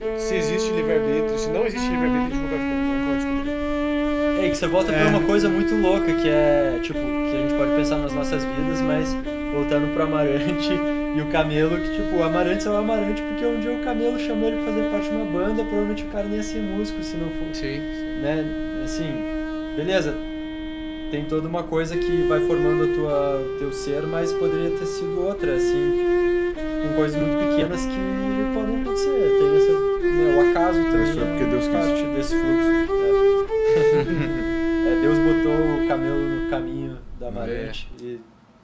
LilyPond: \new Staff \with { instrumentName = "viola" } { \time 4/4 \tempo 4 = 52 a4. b8 cis'4 d'4 | e'2 d'4 c'4 | d'2 dis'4 d'4~ | d'2 dis'2~ |
dis'2. f'4 | g'2 f'4 dis'8 d'8 | c'4 g'4 f'8 e'8 d'4 | e'8 g'8 a'8 e'2~ e'8 | }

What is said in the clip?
se existe livre-arbítrio, se não existe livre-arbítrio, a gente nunca vai, ficar- nunca vai descobrir. É, que você volta É. pra uma coisa muito louca, que é, tipo, que a gente pode pensar nas nossas vidas, mas voltando pro Amarante e o Camelo, que, tipo, o Amarante é o Amarante porque um dia o Camelo chamou ele pra fazer parte de uma banda, provavelmente o cara nem ia ser músico se não for, Sim, sim. né? Assim, beleza, tem toda uma coisa que vai formando a tua teu ser, mas poderia ter sido outra, assim, com coisas muito pequenas que podem acontecer. Tem essa, né, o acaso também foi é porque Deus quis. parte desse fluxo. É. É, Deus botou o camelo no caminho da amarante e